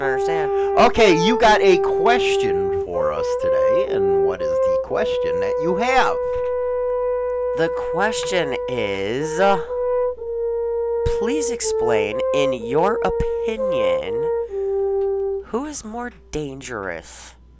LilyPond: \new Staff \with { instrumentName = "horn" } { \time 4/4 \tempo 4 = 124 g'2 a'4 g'4~ | g'2 c''8 b'8 c''4 | g'4 c''4 b'2~ | b'1~ |
b'2. ais'4 | b'4 ais'2. | a'4 c''4 ais'2 | c''4 ais'4 g'2 | }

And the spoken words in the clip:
understand. Okay, you got a question for us today, and what is the question that you have? The question is uh, please explain, in your opinion, who is more dangerous,